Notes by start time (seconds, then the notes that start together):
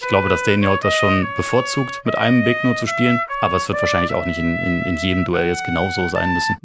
0.01 B4
0.60 C#5
0.81 D#5
1.21 C#5
2.05 D#5
2.86 E5
3.28 C#5
3.72 D5
4.08 E5
5.32 F#5
6.14 A5